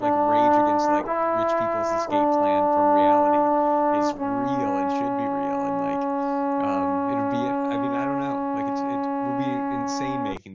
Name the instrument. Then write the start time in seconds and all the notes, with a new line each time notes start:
trombone
0.00 D4
1.06 E4
2.09 D4
4.15 C#4